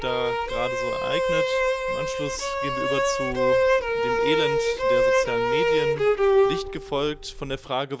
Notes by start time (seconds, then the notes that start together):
0.00 A#4
0.48 C5
2.39 C#5
3.35 C5
3.81 A#4
4.78 C5
5.25 A#4
5.98 G#4
6.17 G4